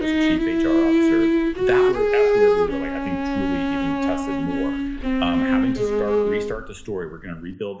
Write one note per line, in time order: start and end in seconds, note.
0.00 0.38 D#4
0.38 1.53 E4
1.56 1.94 F#4
1.94 2.68 G#4
2.68 4.99 C#4
5.02 5.76 C4
5.76 6.52 G#3